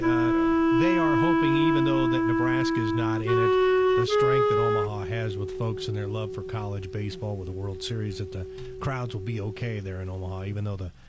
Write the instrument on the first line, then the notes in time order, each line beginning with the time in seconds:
clarinet
0.00 E4
3.24 F#4
4.06 G#4
4.87 F#4